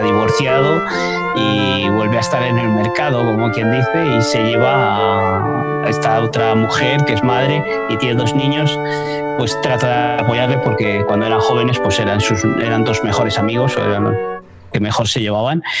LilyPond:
<<
  \new Staff \with { instrumentName = "trumpet" } { \time 4/4 \tempo 4 = 133 d''4 e''4 f''4 g''4 | a''2. g''8 f''8 | g''4 f''8 e''8 f''4 e''4 | d''2 e''4 fis''4 |
e''2 fis''2~ | fis''4 a''4 fis''2 | e''8 d''8 cis''4 d''4 e''4 | fis''4 e''4 d''4 cis''4 | }
  \new Staff \with { instrumentName = "horn" } { \time 4/4 ais'2 a'8. ais'16 c''4~ | c''2.~ c''8 d''8 | e''4 d''2 cis''4 | a'1 |
b'4 a'2.~ | a'2. b'4~ | b'4 a'4 g'8 fis'8 e'4 | a'4 b'8 cis''8 fis'8 gis'8 ais'4 | }
  \new Staff \with { instrumentName = "trombone" } { \time 4/4 f'4 g'4 c'8 f'4 e'8 | f'2. g'4 | ais'8 a'4. ais'8 g'8 e'8 a'16 g'16 | fis'2 cis'4 d'4~ |
d'4 cis'4 d'2~ | d'4 e'4 d'2 | e'2 d'4 a'8 g'8 | fis'8 e'8 d'8 cis'8 d'8 e'8 fis'4 | }
  \new Staff \with { instrumentName = "tuba" } { \time 4/4 ais8 a8 g4 f4 c4 | f2 f'4 e'8 d'8 | cis'4 d'4 g4 a4 | d2 a4 d'4 |
g4 a4 d2 | d'4 cis'4 d'8 cis'8 b8 a8 | gis4 a4 b4 cis'4 | d'8 cis'8 gis8 ais8 b4 fis4 | }
>>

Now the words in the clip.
divorciado y vuelve a estar en el mercado, como quien dice, y se lleva a esta otra mujer que es madre y tiene dos niños pues trata de apoyarle porque cuando eran jóvenes pues eran sus eran dos mejores amigos o eran los que mejor se llevaban.